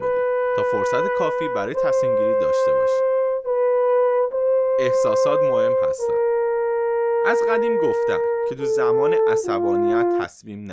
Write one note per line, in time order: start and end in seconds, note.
0.00 1.71 B4
1.73 3.44 C5
3.44 4.30 B4
4.31 5.98 C5
5.98 8.55 A#4
8.58 9.43 A4
9.43 10.24 F4